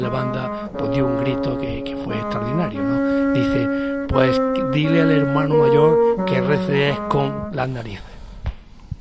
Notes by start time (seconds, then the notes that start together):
0.00 G#3
0.73 C#3
2.07 G#3
2.72 C#4
4.10 C4
4.82 C#4
5.49 A#3
6.15 F#3
6.85 G#3